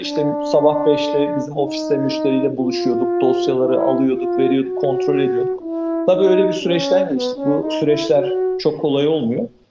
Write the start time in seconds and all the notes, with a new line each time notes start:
0.00 D4
1.54 D#4
2.58 F4
3.58 E4
4.10 F4
4.58 F#4
5.60 E4
6.10 D#4
6.59 C#4
7.14 B3
7.35 C#4
7.60 D#4
7.87 E4
8.14 F#4